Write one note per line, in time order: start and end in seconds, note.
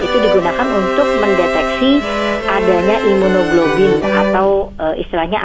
0.00 0.38 B3
0.00 2.01 G4
0.00 0.40 D5
0.00 0.41 D5
0.38 1.98 C4
0.38 2.00 C5
0.38 3.20 E5
1.99 2.39 G#3
1.99 2.43 B4
1.99 2.40 D5
2.39 2.79 A3
2.39 3.59 A4
2.39 3.60 C5
2.80 3.20 C4
3.21 3.61 D4
3.21 4.01 F#5
3.59 4.02 D3
3.59 3.79 G4
3.59 3.81 B4
3.82 4.00 F#4
3.82 4.02 A4
4.00 4.42 G3
4.00 4.40 G4
4.00 4.42 B4
4.00 4.41 D5